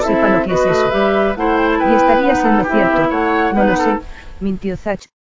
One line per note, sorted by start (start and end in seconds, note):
0.00 0.48 C4
0.00 0.45 E4
0.00 0.44 A4
0.00 0.47 E5
0.45 0.67 B3
0.45 0.89 F#4
0.45 1.37 B4
0.45 0.90 D#5
0.67 0.89 A3
0.90 1.36 G3
0.90 1.35 G4
0.90 1.34 E5
1.36 1.80 A3
1.36 2.24 E4
1.36 1.78 C5
1.36 1.57 F#5
1.57 1.68 G5
1.71 1.80 A5
1.78 2.68 B3
1.78 2.43 B4
1.78 2.20 G5
2.20 2.66 D#4
2.20 2.65 F#5
2.43 2.63 A4
2.63 3.54 E4
2.63 3.07 G4
2.63 3.10 E5
2.71 2.90 C4
2.90 3.10 B3
3.09 3.53 A3
3.09 3.53 C#5
3.09 3.98 F#5
3.53 3.97 B3
3.53 3.99 D#4
3.53 3.77 B4
3.77 4.00 A4